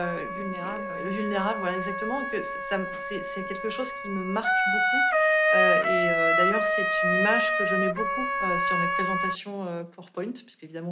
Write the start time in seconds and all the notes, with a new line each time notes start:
0.00 C#5
4.43 F#5
5.12 D#5
5.83 E5
6.52 D#5
7.96 C#5